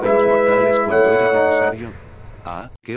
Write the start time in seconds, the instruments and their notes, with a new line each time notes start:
0.00 tuba G#3, trombone E4, horn B4, trumpet E5
0.89 tuba A3, horn C#5, trumpet F#5
1.32 trombone D#4